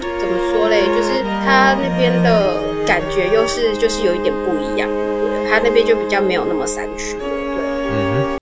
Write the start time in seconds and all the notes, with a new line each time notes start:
0.00 A#3 F4 A#4 C#5
0.63 G#3
1.20 G3 A#3 D#5
1.82 F3
2.39 D#3 D#4 G#4
2.98 C#5
3.04 G4
3.58 G#3 G#4 C5
7.18 A#3 C#4 C#5
7.81 G4